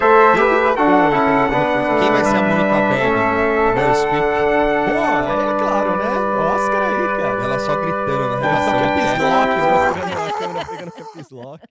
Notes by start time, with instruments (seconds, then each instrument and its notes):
0.00 bassoon A3, trombone A4, flute C5, trumpet E5
0.37 trombone G4, flute B4
0.75 bassoon D4, trombone F#4, flute A4, trumpet F#5
1.11 bassoon C#4, trombone E4
1.50 bassoon B3, trombone D4, flute B4
1.87 bassoon A3
2.22 bassoon G3, trumpet E5
2.98 bassoon A3, trombone C#4, flute A4
3.76 bassoon D3, trombone D4, trumpet F#5
5.25 bassoon G3, flute B4, trumpet D5
5.99 trombone G4
8.42 trombone D4, trumpet G5
9.17 bassoon C4, trombone E4, flute G4
9.58 bassoon B3